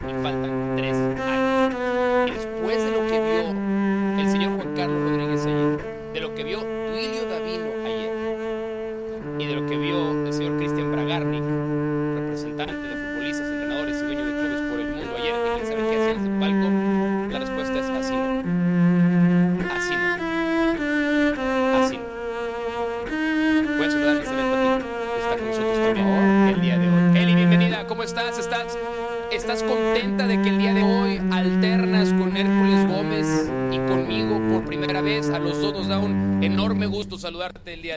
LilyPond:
\new Staff \with { instrumentName = "cello" } { \time 4/4 \tempo 4 = 52 c4 c'8 b8 a4 g4 | d4 a2. | d2. d'4~ | d'4 ais8 a8 g4 c'4 |
f4 f'8 e'8 d'8 c'8 ais4 | dis'8 d'8 c'8 ais8 a8 g8 f4 | ais4. a8 g4 fis4 | g8 dis8 c8 a,8 d4 g,4 | }